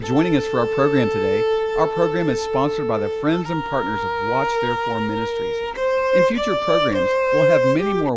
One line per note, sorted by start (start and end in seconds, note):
0.02 3.44 A4
3.44 5.74 A#4
5.76 6.34 C5
6.36 6.93 D5
6.93 7.77 C5
7.77 8.06 G4